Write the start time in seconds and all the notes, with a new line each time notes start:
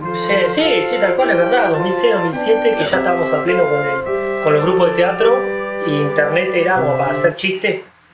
0.00 F3 F4 A4 C5
0.57 F4 A4 C5 F5
1.17 E4 G4 G5
1.74 F4 A5
2.31 B3 D4 D5 G5
2.90 C4 G4 C5 E5
3.44 A3 F4 F5
4.04 G3 G4 E5
4.58 F3 A4 D5
5.16 G3 G4 B4
6.75 C3 C5 E5
7.03 D3